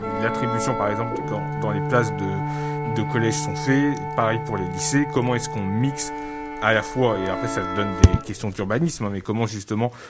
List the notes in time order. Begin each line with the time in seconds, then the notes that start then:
0.00 A3 C#4 A4 E5
1.18 D3 D4 F#5
5.89 D4
7.06 C#4 E4 E5